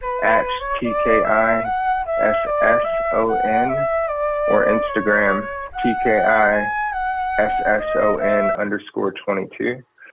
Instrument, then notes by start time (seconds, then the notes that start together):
flute
0.01 B4
0.59 C#5
0.83 D5
1.24 E5
1.64 F#5
2.05 E5
2.46 D5
2.84 E5
3.27 F#5
3.68 E5
4.07 D5
4.87 C#5
5.72 F#5
6.52 G#5
6.92 F#5
7.76 D#5
8.19 E5